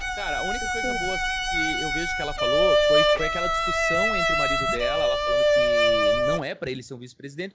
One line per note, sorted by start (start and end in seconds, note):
0.00 2.38 F#5
2.38 3.18 D5
3.18 4.78 E5
4.79 6.39 D5